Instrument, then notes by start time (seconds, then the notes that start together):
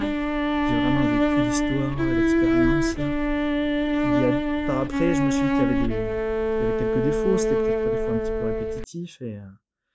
viola
0.00 D4
1.97 E4
2.96 D4
4.90 C#4
5.89 A3